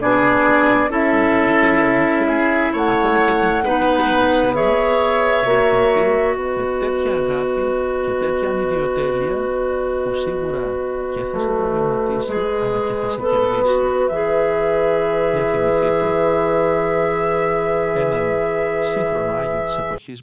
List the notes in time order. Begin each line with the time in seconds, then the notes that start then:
0.00 B3 D4 G#4 D5
0.89 C#4 E4 A4 E5
2.28 G#4
2.72 A3 C#5 F#5
3.64 B3 D#4 B4
4.53 G#4 C#5 E5
5.45 A#3 F#4
6.35 B3 B4 D#5
11.33 A3
12.27 G#3 G#4
13.17 B3 A4
13.64 F#4
14.07 E3 G#4 E5